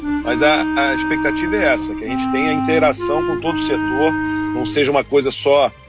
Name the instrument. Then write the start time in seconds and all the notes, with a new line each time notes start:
clarinet
0.00 D4
0.21 D#4
2.04 C4
2.97 F4
3.41 D#4